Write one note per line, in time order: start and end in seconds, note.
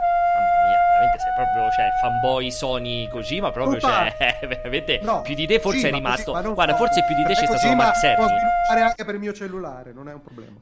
0.00 1.15 F5
1.17 2.32 F#5
2.32 6.63 D#5
6.63 8.94 F5